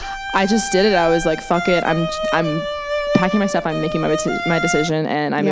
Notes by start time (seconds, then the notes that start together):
0.01 G5
1.53 F5
1.84 D#5
2.43 D5
3.69 D#5
4.27 F5